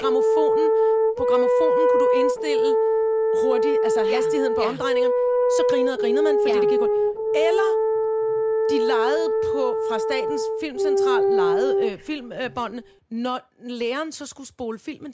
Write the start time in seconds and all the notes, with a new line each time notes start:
0.00 A4
1.16 B4
2.36 A4
4.78 B4
5.95 G#4
7.15 A4
10.74 G4